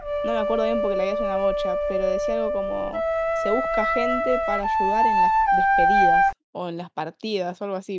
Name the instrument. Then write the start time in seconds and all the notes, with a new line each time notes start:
flute
0.00 D5
2.92 E5
4.61 A5
5.46 G5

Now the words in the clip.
no me acuerdo bien porque la vida es una bocha, pero decía algo como, se busca gente para ayudar en las despedidas o en las partidas o algo así.